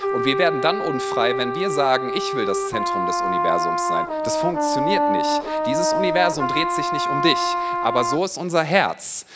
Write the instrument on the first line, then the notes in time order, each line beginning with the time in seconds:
trombone
0.00 G4
2.72 F4
4.08 D#4
4.53 D4
5.45 D#4
6.39 F4